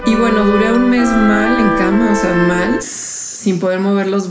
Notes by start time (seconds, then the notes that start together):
0.00 G3 G4 B4 D5
0.95 C4 E4 G4 E5
1.44 B3 D5
1.89 A3 A4 C5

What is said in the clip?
Y bueno, duré un mes mal en cama, o sea, mal sin poder mover los